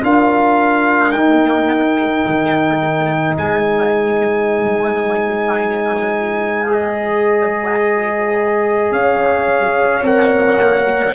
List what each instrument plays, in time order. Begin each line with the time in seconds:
0.00 tuba D4, trombone F4, horn A#4, trumpet F5
1.11 tuba D#4, trombone D#4, trumpet G5
2.25 tuba D#3
3.36 tuba G#3, horn C5, trumpet G#5
6.66 trombone G#4, trumpet D#5
8.91 tuba C#4, horn C#5, trumpet F5
10.02 tuba C4, trombone A#4, trumpet F#5
10.60 tuba A#3